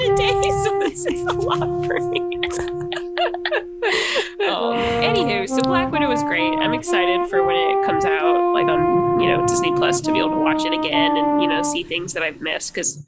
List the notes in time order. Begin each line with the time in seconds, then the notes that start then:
0.00 G4
0.90 F4
4.53 A#3
5.45 C4
5.90 D4
6.35 D#4
6.82 F4
7.28 G4
8.17 F4
10.00 D#4
10.89 D4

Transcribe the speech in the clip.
a day, so this is a lot for me. Anywho, so Black Widow was great. I'm excited for when it comes out, like on you know Disney Plus, to be able to watch it again and you know see things that I've missed because